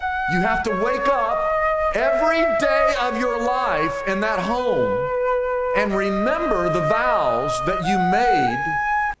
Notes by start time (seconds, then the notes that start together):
0.00 F#5
0.66 C#5
1.28 D#5
1.98 E5
2.60 D#5
2.93 C#5
4.57 B4
5.89 D#5
7.83 F#5
8.47 G#5